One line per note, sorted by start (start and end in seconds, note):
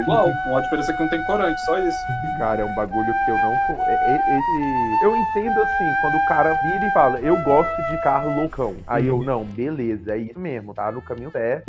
0.00 2.87 F#5
2.90 3.75 G5
3.75 4.17 F#5
4.17 4.37 G5
4.37 4.59 A#5
4.59 5.44 A5
5.44 7.22 G5
7.22 8.49 E5